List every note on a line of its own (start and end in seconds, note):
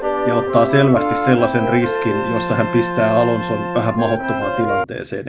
0.00 0.45 B3
0.00 0.46 D4
0.00 0.90 G4
0.00 0.47 D5
0.46 0.91 C4
0.46 0.68 C4
0.46 0.94 E5
0.68 0.90 E4
0.93 1.38 D4
0.93 1.37 F4
0.93 1.34 A4
0.93 1.37 F5
1.34 1.59 C4
1.34 1.81 E4
1.34 3.93 C5
1.34 1.82 G5
1.59 1.82 A#3
1.81 2.06 A3
1.81 4.18 F4
1.81 3.97 A5
2.07 2.25 G3
2.25 3.94 F3
3.97 4.18 A#3
3.97 4.19 C#5
3.97 4.43 G5
4.18 4.40 C4
4.18 4.41 E4
4.18 4.65 C5
4.41 4.84 C#4
4.41 4.84 F4
4.41 4.84 F5
4.65 4.84 A#4